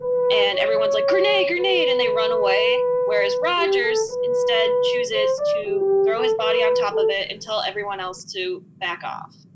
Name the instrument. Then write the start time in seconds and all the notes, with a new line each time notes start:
horn
0.00 B4
0.51 C#5
1.57 B4
3.57 G4
3.82 A4
4.08 B4
5.12 C5
5.38 D5
5.64 G4
6.15 A4
6.38 B4
6.91 A4